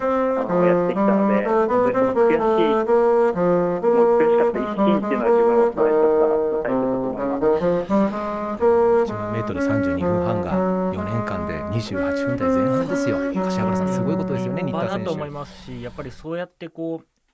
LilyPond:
\new Staff \with { instrumentName = "bassoon" } { \time 4/4 \tempo 4 = 126 c'4 f4 g4 a8 b8 | c'8 ais8 a4 ais4 f4 | ais4. gis8 g8 gis8 ais4 | dis2 c4 cis8 dis8 |
f8 g8 gis4 ais4 gis4 | cis'4 f4 fis4 gis4~ | gis4 cis'4 c'4 cis'4 | fis1 | }